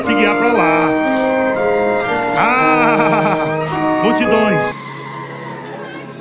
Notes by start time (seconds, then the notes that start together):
0.00 D4 F4 A#4 F5
0.52 D#4 G5
1.04 C4 C5
1.55 G#3 F5
2.06 A#3 D4 A#4
2.57 D#3 D#4 G5
3.60 A#5
3.70 D#4 F#4 D#5
4.22 B3 G#4 G#5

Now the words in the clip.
te guiar para lá. Ah, multidões.